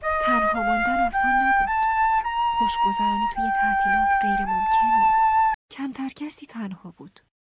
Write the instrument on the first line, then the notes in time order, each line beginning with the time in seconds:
flute
0.02 D#5
0.54 F5
1.12 G5
1.66 A5
2.23 A#5
3.35 G5
4.45 A5